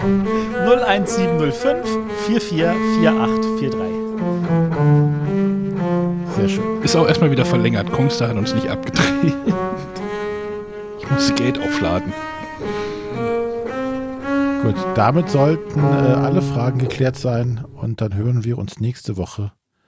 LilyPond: \new Staff \with { instrumentName = "double bass" } { \time 4/4 \tempo 4 = 114 g8 a8 b4 ais4 b8 a8 | gis4 a2. | f8 e8 d4 g4 f4 | g8 a8 ais4 f4 ais4 |
c'4 cis'4 fis4 gis4~ | gis4 cis'4 d'4 dis'4 | gis4 ais4 c'4 cis'4 | fis4 gis4 cis2 | }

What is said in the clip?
01705 444843. Sehr schön. Ist auch erstmal wieder verlängert. Kongstar hat uns nicht abgedreht. Ich musste Geld aufladen. Gut, damit sollten äh, alle Fragen geklärt sein und dann hören wir uns nächste Woche